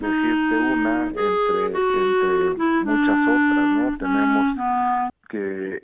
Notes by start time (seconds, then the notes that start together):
0.01 D#4
1.14 G#4
1.71 F#4
2.56 E4
2.84 D4
3.99 C#4
4.55 B3